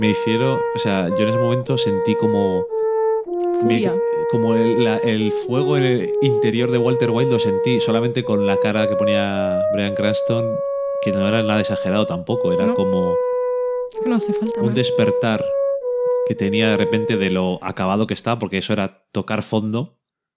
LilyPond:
\new Staff \with { instrumentName = "horn" } { \time 4/4 \tempo 4 = 110 ais'2 c''4 ais'4~ | ais'4 a'4 f'4 ais'4~ | ais'4. gis'8 fis'4 gis'4 | ais'2. b'4 |
cis''4 dis''4 cis''2~ | cis''2~ cis''8 b'4.~ | b'4. a'8 gis'8 ais'8 b'4 | cis''4 b'4 ais'2 | }